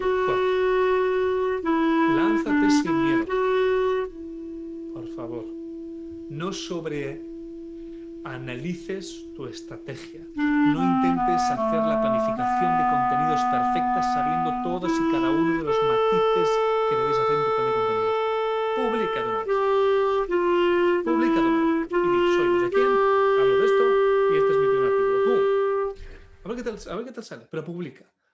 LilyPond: \new Staff \with { instrumentName = "clarinet" } { \time 4/4 \tempo 4 = 74 fis'2 e'4 d'8 e'8 | fis'4 e'2.~ | e'1~ | e'8. d'8 c'8 b8 a4 b8.~ |
b2~ b16 e'4 a'8.~ | a'1 | g'4 f'4 e'4 f'4 | g'1 | }